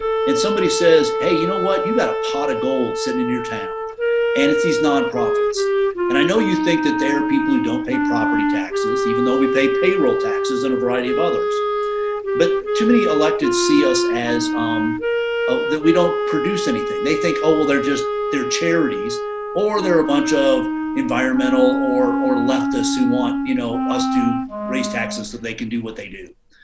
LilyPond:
\new Staff \with { instrumentName = "clarinet" } { \time 4/4 \tempo 4 = 76 a'1~ | a'4 ais'4. gis'8 g'8 f'8 | dis'2 d'4 g'4~ | g'2 gis'4. g'8 |
gis'4 f'4 dis'4 ais'4 | gis'1~ | gis'4 dis'2 cis'4~ | cis'2 c'4 gis4 | }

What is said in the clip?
and somebody says, hey, you know what? You got a pot of gold sitting in your town, and it's these nonprofits. And I know you think that they are people who don't pay property taxes, even though we pay payroll taxes and a variety of others. But too many electeds see us as um, uh, that we don't produce anything. They think, oh, well, they're just they're charities, or they're a bunch of environmental or or leftists who want you know us to raise taxes so they can do what they do.